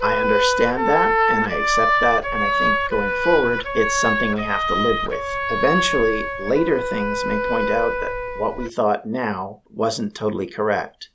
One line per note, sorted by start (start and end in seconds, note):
0.00 0.72 B4
0.75 1.48 A4
1.49 2.21 D5
2.22 2.90 C#5
2.90 3.62 B4
3.64 4.36 C#5
4.37 5.09 D#5
5.10 6.54 C#5
6.54 8.69 B4